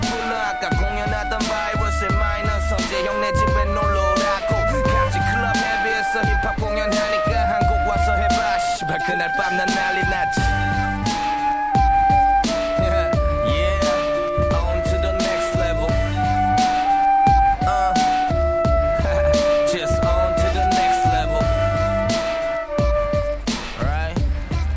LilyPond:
\new Staff \with { instrumentName = "flute" } { \time 4/4 \tempo 4 = 82 fis''2 e''2 | c''4 d''4 e''8 c''8 g''4~ | g''4 dis''4 f''2 | g''2. gis''4 |
g''4 e''4 d''2 | e''2 fis''4 g''4 | fis''4 e''4 d''4 e''4 | fis''4 e''2 d''4 | }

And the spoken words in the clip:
불러? 아까 공연하던 바이러스의 마이너스 언제 형네 집에 놀러 오라고. 같이 클럽 헤비에서 힙합 공연하니까 한국 와서 해봐. 씨발 그날 밤난 난리 났지. Yeah, the next level. Uh, just on to the next level. Right?